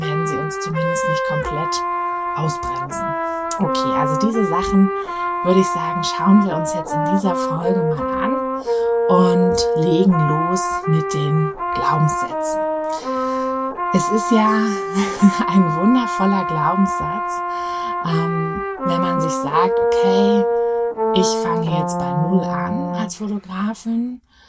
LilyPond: \new Staff \with { instrumentName = "trombone" } { \time 4/4 \tempo 4 = 83 g'4 c''4 f'2 | e'4 c'4 g'4 f'4~ | f'4 dis'8 d'8 c'8 ais8 c'4 | ais2 f'4 g'4 |
f'4 dis'4 c'4 f'4 | g'4 f'2.~ | f'4 g'4 c'4 ais4~ | ais4 a4 f2 | }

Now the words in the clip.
werden sie uns zumindest nicht komplett ausbremsen. Okay, also diese Sachen würde ich sagen, schauen wir uns jetzt in dieser Folge mal an und legen los mit den Glaubenssätzen. Es ist ja ein wundervoller Glaubenssatz, ähm, wenn man sich sagt, okay, ich fange jetzt bei Null an als Fotografin